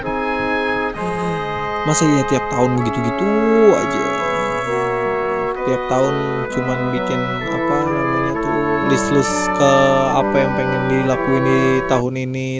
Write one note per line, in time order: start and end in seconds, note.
0.00 0.92 C4
0.00 0.93 D#4
0.00 0.96 G#4
0.00 0.93 G#5
0.93 2.78 G#3
0.93 4.63 G#4
0.93 2.77 C5
0.93 2.78 D#5
2.77 4.17 C#4
2.77 5.54 C#5
2.77 5.55 E5
4.17 4.63 B3
4.64 5.55 A#3
4.64 6.48 F#4
5.55 6.01 B3
5.55 7.39 B4
5.55 6.47 D#5
6.01 6.47 A3
6.48 6.93 G#3
6.48 7.40 B3
6.48 7.85 E5
6.93 7.40 F#3
7.40 8.33 E3
7.40 9.24 E4
7.40 7.86 A4
7.85 8.34 G#4
7.85 8.32 D5
8.33 8.79 A3
8.33 10.18 A4
8.33 9.22 C#5
8.80 9.26 G3
9.22 10.18 F#3
9.22 11.09 D4
9.22 10.15 D5
10.17 10.63 G3
10.17 12.02 G4
10.17 11.09 B4
10.63 11.10 F#3
11.10 12.02 E3
11.10 12.02 E4
11.10 12.02 C#5